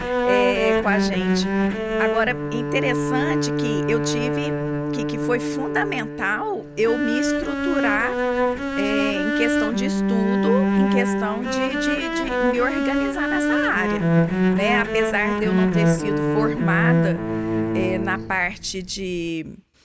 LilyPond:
\new Staff \with { instrumentName = "cello" } { \time 4/4 \tempo 4 = 105 b4 a8 g8 fis8 g8 a4 | d1~ | d1 | d'4 cis'4 b4 cis'4 |
d'4 g2. | c'8 d'8 e'8 b8 cis'4 d'4 | gis8 e8 fis8 gis8 a8 gis8 fis8 e8 | d4 e4 a,2 | }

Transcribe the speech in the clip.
é, com a gente. Agora, interessante que eu tive, que, que foi fundamental eu me estruturar é, em questão de estudo, em questão de, de, de me organizar nessa área. Né? Apesar de eu não ter sido formada é, na parte de